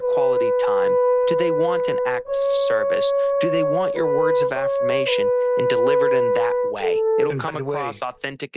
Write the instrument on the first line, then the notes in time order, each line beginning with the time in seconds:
horn
0.00 B4
2.25 C#5
3.95 B4
4.52 C#5
5.06 B4
6.79 A4